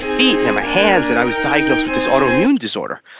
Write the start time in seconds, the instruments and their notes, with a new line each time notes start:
0.00 cello C4, viola D#4, violin G#4 G#5
0.60 viola A#3, cello D4, violin A#4
1.25 cello D#4, viola D#4, violin G5
1.85 cello C4, violin C5 G#5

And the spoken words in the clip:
feet, and then my hands, and I was diagnosed with this autoimmune disorder,